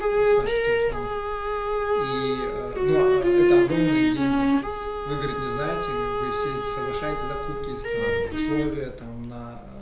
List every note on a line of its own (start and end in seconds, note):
0.00 0.46 G#4
0.46 0.92 A#4
0.92 2.75 G#4
2.75 3.22 F#4
3.22 3.68 F4
3.70 4.15 D#4
4.15 4.61 C#4
4.62 7.84 G#4
7.84 8.31 A#4
8.31 8.77 D#4